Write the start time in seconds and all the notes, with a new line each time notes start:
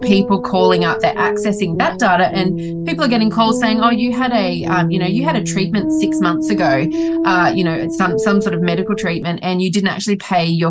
0.00 B3
0.55 A3
1.13 G#3
1.73 F#3
2.29 E3
3.44 B3
4.61 E3
5.78 D#4
6.91 E4
8.06 A3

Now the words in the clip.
people calling up, they're accessing that data, and people are getting calls saying, "Oh, you had a, um, you know, you had a treatment six months ago, uh, you know, some some sort of medical treatment, and you didn't actually pay your